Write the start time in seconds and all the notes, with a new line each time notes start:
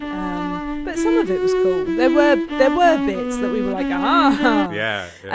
0.00 D4
0.95 E4
1.25 F#4
1.85 E4
2.49 D4
2.81 C#4
3.13 B3
3.76 C#4
4.37 D4